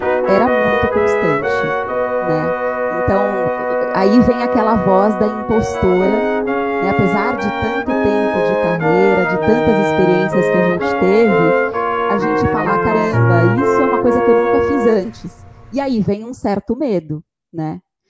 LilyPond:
<<
  \new Staff \with { instrumentName = "trumpet" } { \time 4/4 \tempo 4 = 128 b'8 cis''8 dis''4 e''4 fis''4 | dis''1~ | dis''2.~ dis''8. fis''16~ | fis''4.~ fis''16 f''2 g''16~ |
g''8. gis''2 f''4~ f''16 | g''2 dis''4 f''4~ | f''4 cis''4 c''8 cis''16 dis''16 c''4 | ais'4 c''4 cis''2 | }
  \new Staff \with { instrumentName = "horn" } { \time 4/4 fis'4 b'2 cis''4 | b'1~ | b'2.~ b'8. cis''16~ | cis''8. gis'2. ais'16~ |
ais'8. gis'4 c''4 ais'4~ ais'16~ | ais'2 c''4 gis'8 ais'8 | c''4 ais'2 a'4 | f'1 | }
  \new Staff \with { instrumentName = "trombone" } { \time 4/4 dis'8 e'8 fis'4 gis'4 fis'4~ | fis'1~ | fis'1~ | fis'16 e'8 dis'4 cis'2~ cis'16~ |
cis'8. dis'2 d'4 dis'16~ | dis'2. cis'4 | c'4 f'4 fis'4 f'8 dis'8 | cis'4 c'4 ais2 | }
  \new Staff \with { instrumentName = "tuba" } { \time 4/4 b4. ais8 gis4 ais4 | b1~ | b2.~ b8. ais16~ | ais8. c'4 cis'2 ais16~ |
ais8. c'4 gis4 ais4~ ais16 | dis2 gis4 cis'4 | a4 ais4 dis4 f4 | ais,4 a4 ais2 | }
>>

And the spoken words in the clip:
era muito constante, né? Então, aí vem aquela voz da impostora, né? Apesar de tanto tempo de carreira, de tantas experiências que a gente teve, a gente falar, caramba, isso é uma coisa que eu nunca fiz antes. E aí vem um certo medo, né?